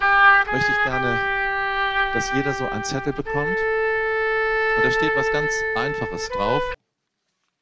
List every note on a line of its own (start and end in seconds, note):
0.00 0.45 G4
0.46 0.91 G#4
0.91 3.20 G4
3.25 6.30 A4
6.30 6.75 B4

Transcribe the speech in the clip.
möchte ich gerne, dass jeder so einen Zettel bekommt. Und da steht was ganz Einfaches drauf.